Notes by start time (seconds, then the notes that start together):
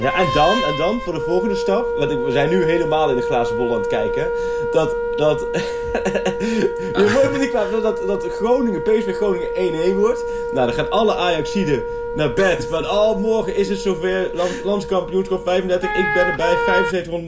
0.00 C5
1.09 A#4
15.81 G#4
16.39 A#4